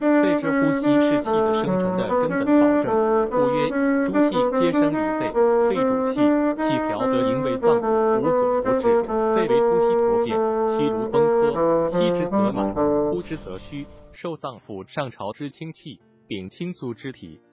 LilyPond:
\new Staff \with { instrumentName = "bassoon" } { \time 4/4 \tempo 4 = 146 d'4 cis'4 d'4 a4 | fis4 b8 cis'8 d'4 a4 | b4 cis'4 d'8 b8 c'8 d'8 | dis'4 ais4 c'4 d'4 |
dis'4 c'4. ais8 a4 | b4 c'8 ais8 a4 ais4~ | ais4 a2 ais4 | e4 f4 g8 g,8 d4 | }